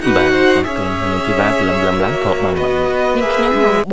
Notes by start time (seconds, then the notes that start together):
0.00 D#4 F#4 B4 F#5
0.31 C5
0.63 C#4 G#4 C#5 E5
1.92 A#3 F#4
2.55 B3 B4 D#5
3.18 A#3 G#4 E5
3.53 G#3